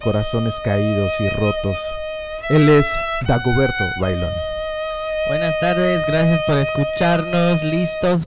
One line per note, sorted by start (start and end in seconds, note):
0.00 2.42 D#5
2.42 3.23 E5
3.25 4.02 F#5
4.02 8.07 D#5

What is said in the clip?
corazones caídos y rotos. Él es Dagoberto Bailón. Buenas tardes, gracias por escucharnos, listos